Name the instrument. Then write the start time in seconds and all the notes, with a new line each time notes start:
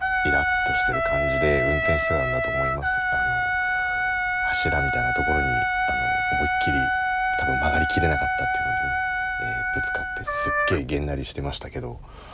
trumpet
0.00 F#5
0.92 E5
2.81 F#5
10.26 D5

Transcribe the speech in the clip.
イラッとしてる感じで運転してたんだと思います。あの柱みたいなところにあの思いっきり多分曲がりきれなかったっていうのでね、えーぶつかってすっげえげんなりしてましたけど